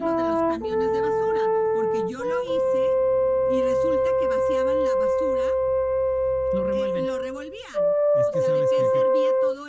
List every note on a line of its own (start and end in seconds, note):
0.00 0.60 E4
0.60 2.15 A4
2.18 2.46 B4
2.46 7.72 C5
7.73 8.33 D5
8.33 9.57 C5